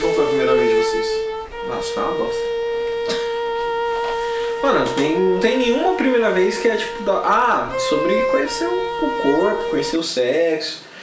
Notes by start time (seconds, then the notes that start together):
0.00 A4
1.51 A#4
7.69 C5
8.44 A#4